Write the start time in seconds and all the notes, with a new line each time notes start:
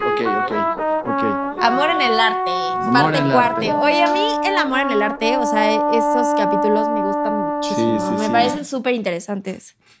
0.00 G#4
0.24 F#4
0.51 E4
0.78 D#4
1.06 C#4
1.57 F#4
3.13 E4
3.65 D4
4.70 C#4
5.19 D4